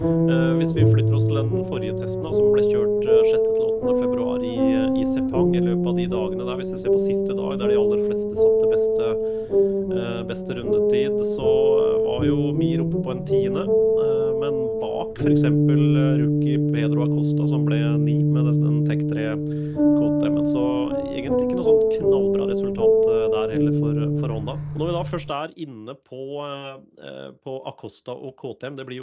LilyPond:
\new Staff \with { instrumentName = "tuba" } { \time 4/4 \tempo 4 = 79 e4 a,4 fis4 gis4 | a4 b4 c'4 f4 | fis4 g4 gis4 a4~ | a8 g8 fis4 gis4 a4 |
d8 e8 fis8 g8 a2 | d1~ | d2 d'4. cis'8 | b8 a8 g4 a4 d4 | }